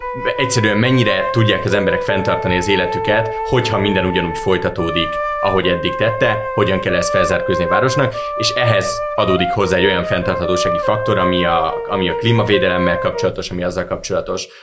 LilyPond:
\new Staff \with { instrumentName = "flute" } { \time 4/4 \tempo 4 = 144 b'2 c''2 | b'4 a'2.~ | a'2.~ a'8 d''8~ | d''4. c''2~ c''8~ |
c''8 d''4 c''2 d''8~ | d''2 dis''8 f''8 ais'4 | dis''8 c''8 d''4 c''2 | ais'2 c''4. ais'8 | }